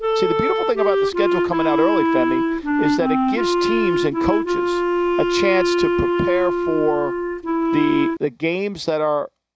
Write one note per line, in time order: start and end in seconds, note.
0.00 0.74 A4
0.74 1.11 G4
1.12 1.49 F4
1.49 2.60 E4
2.62 2.99 D4
2.99 3.35 C4
3.35 4.09 F4
4.11 4.44 E4
4.44 7.41 F4
7.43 8.17 E4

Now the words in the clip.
See, the beautiful thing about the schedule coming out early, Femi, is that it gives teams and coaches a chance to prepare for the the games that are